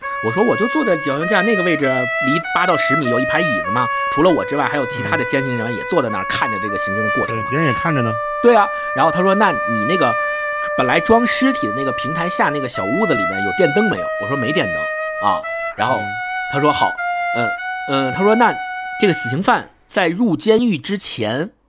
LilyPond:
\new Staff \with { instrumentName = "trumpet" } { \time 4/4 \tempo 4 = 99 cis''2 dis''4 e''4 | fis''8 e''8 dis''4 cis''4 b'4~ | b'2 cis''4 d''4 | cis''4 d''2.~ |
d''1~ | d''4 e''4 fis''4 dis''4~ | dis''4. e''8 fis''2 | f''4 fis''2. | }